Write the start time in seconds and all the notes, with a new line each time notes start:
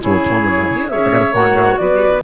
0.00 C#3 E4 G#4 C#5
0.89 C#4 G#4 C#5 E5
1.31 A#3 F#4 F#5
1.77 B3 B4 D5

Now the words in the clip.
to a plumber now. You do. I gotta find out. You do.